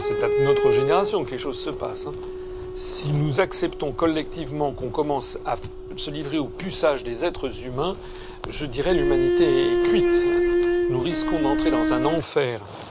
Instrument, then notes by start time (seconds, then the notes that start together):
viola
0.00 G#4
1.10 F#4
8.88 F4
11.08 D#4